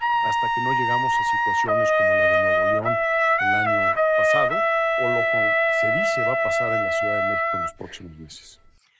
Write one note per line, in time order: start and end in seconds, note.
0.00 1.67 A#5
1.67 2.80 D#5
2.84 3.38 E5
3.38 3.66 F#5
3.66 3.94 E5
3.95 4.49 D#5
4.49 7.75 E5